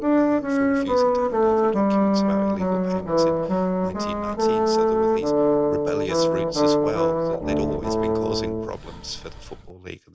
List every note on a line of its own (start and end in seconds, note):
0.00 0.41 D4
0.41 0.85 C#4
0.86 1.30 B3
1.30 1.72 A3
1.72 2.58 G3
2.58 3.01 F#3
3.05 3.47 E3
3.47 3.91 F#3
3.93 4.36 G#3
4.36 5.20 A3
5.20 6.07 D3
6.07 6.51 E3
6.53 6.93 D3
6.93 7.36 E3
7.40 7.80 D2
7.80 8.67 A2